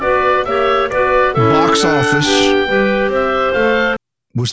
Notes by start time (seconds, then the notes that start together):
0.00 B3 F#4 B4 D5
0.44 A#3 G4 C#5 E5
0.89 B3 F#4 B4 D5
1.33 C#4 E4 A4 E5
1.78 D4 F#5
2.22 B3 G4 G5
2.67 G3 G4 B4
3.07 C4 C5 E5
3.52 A3 A4 F5